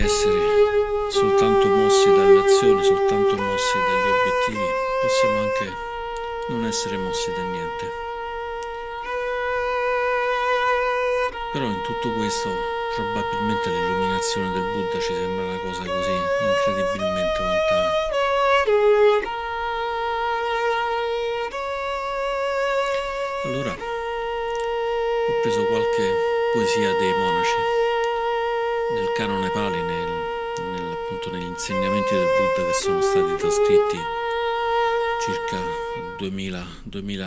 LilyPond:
\new Staff \with { instrumentName = "violin" } { \time 4/4 \tempo 4 = 53 gis'4 g'2 b'4 | c''4 ais'2. | b'2 ais'2~ | ais'2 cis''4 dis''4 |
cis''8 gis'8 ais'2 cis''4~ | cis''4 ais'2.~ | ais'1 | c''4 g'8 gis'8 ais'2 | }